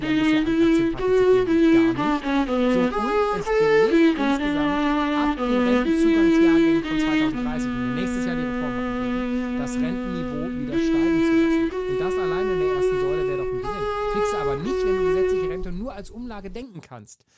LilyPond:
\new Staff \with { instrumentName = "viola" } { \time 4/4 \tempo 4 = 123 dis'4 e'4 fis'4 e'4 | d'8 cis'8 b4 gis'4 a'4 | e'8 cis'8 d'2 b4 | e'2 dis'4 b4~ |
b1~ | b2 e'2 | fis'1 | gis'2 fis'2 | }